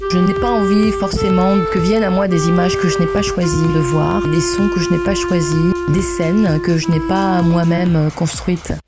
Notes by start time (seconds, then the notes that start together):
0.01 G4
1.13 A4
2.28 G4
3.39 F4
6.80 E4